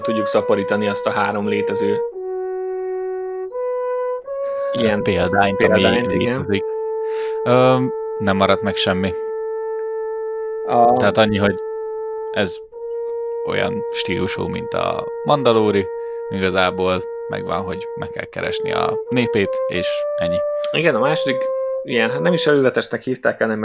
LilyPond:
\new Staff \with { instrumentName = "horn" } { \time 4/4 \tempo 4 = 85 cis''8 b'4. ais'4 fis'4~ | fis'4 b'4 cis''4 b'4~ | b'4 a'2.~ | a'1~ |
a'2 ais'2~ | ais'1~ | ais'2 a'4 ais'8 c''8 | d''4. c''4. b'4 | }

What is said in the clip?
tudjuk szaporítani azt a három létező ilyen példányt, példányt ami igen. létezik. Ö, nem maradt meg semmi. A... Tehát annyi, hogy ez olyan stílusú, mint a Mandalóri, igazából megvan, hogy meg kell keresni a népét, és ennyi. Igen, a második ilyen, hát nem is előzetesnek hívták, hanem